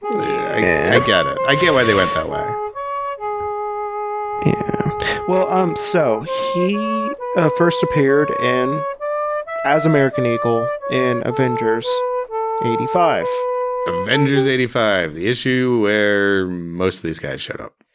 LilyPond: \new Staff \with { instrumentName = "saxophone" } { \time 4/4 \tempo 4 = 132 gis'2 cis''4 c''4 | cis''4 gis'4 cis''4 gis'4~ | gis'1~ | gis'4.~ gis'16 c''4 cis''4 b'16~ |
b'4.~ b'16 cis''2 d''16~ | d''8. e''4. d''4. cis''16~ | cis''8. a'4~ a'16 b'4 a'4~ | a'4 b'2 a'8 g'8 | }